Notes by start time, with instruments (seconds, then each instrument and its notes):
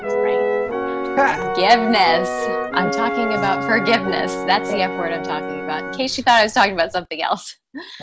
0.00 tuba G#3, trombone B3, horn G#4, trumpet E5
0.66 tuba A#3, trombone C#4, horn F#4, trumpet F#5
1.34 tuba F#3, trombone F#4, horn A#4
2.00 tuba B3, horn B4, trumpet D#5
2.37 horn A#4
2.70 trombone C#4, tuba C#4, horn G#4, trumpet F5
3.35 tuba C#3
4.02 tuba F#3, horn A#4, trumpet F#5